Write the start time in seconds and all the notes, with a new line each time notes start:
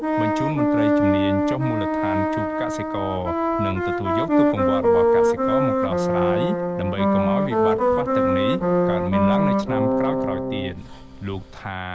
0.00 D#4
0.55 D4
1.58 D#4
3.24 E4
3.74 F4
4.03 E4
4.28 D4
4.55 C4
4.82 A#3
5.35 C4
5.88 F3
6.96 G3
7.49 A3
7.77 B3
8.04 C4
8.60 F3
9.10 G3
9.65 C3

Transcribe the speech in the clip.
បញ្ជូនមន្ត្រីជំនាញចុះមូលដ្ឋានជួបកសិករនិងទទួលយកទុកកង្វល់របស់កសិករមកដោះស្រាយដើម្បីកុំឲ្យវិបត្តិខ្វះទឹកនេះកើតមានឡើងនៅឆ្នាំក្រោយៗទៀតលោកថា